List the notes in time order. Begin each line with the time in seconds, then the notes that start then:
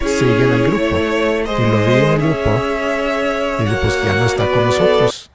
0.00 C#4 E4 G#4 C#5
0.70 A3 C#5
1.44 G#3 G#4 C5 D#5
2.18 C#4 C#5 E5
3.65 A#3 F#4 F#5
4.37 B3 B4 D5
4.78 A4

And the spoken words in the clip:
sigue en el grupo. Y lo vi en el grupo y dije, pues ya no está con nosotros.